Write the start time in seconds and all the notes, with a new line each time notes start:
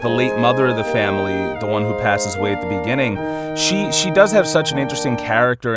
0.00 G#3 D#4 C5 G#5
0.78 G4 G5
0.84 A#3
1.54 G#3 C5 F5
2.32 A#3 D4 A#4
3.14 D#3 D#4 G5
4.69 A#3 D4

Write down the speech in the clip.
the late mother of the family, the one who passes away at the beginning, she she does have such an interesting character